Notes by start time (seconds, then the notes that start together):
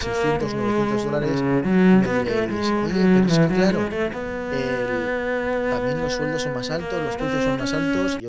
0.01 A#3
0.40 G#3
1.23 C#3
1.63 F#3
2.05 B3
2.28 A3
2.49 G#3
2.90 F#3
3.29 E3
3.49 F#3
3.70 G#3
3.91 A3
4.12 B3
6.79 A#3
7.19 C4
7.59 C#4